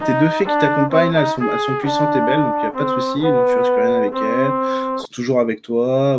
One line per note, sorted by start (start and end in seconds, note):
0.00 0.44 D#4
0.45 0.90 D4
0.90 1.13 C4
1.16 1.39 D#4
1.40 1.84 G#4
1.84 2.73 D4
2.73 3.19 C4
3.22 4.11 B3
4.11 5.03 C4